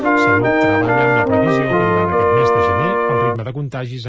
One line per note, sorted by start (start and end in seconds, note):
0.00 0.42 D4
0.00 0.41 F4
0.00 1.71 A#4
0.00 0.43 F5
0.41 0.83 D#4
0.41 0.85 D#4
0.41 0.85 G5
0.85 1.24 A#3
0.85 1.28 D4
0.85 1.29 F5
1.24 1.66 C4
1.24 1.45 D#4
1.24 2.10 D#5
1.45 1.66 G4
1.69 2.10 F3
1.69 3.36 F4
1.69 2.11 A4
2.10 3.36 A#3
2.10 3.36 A#4
2.10 3.36 D5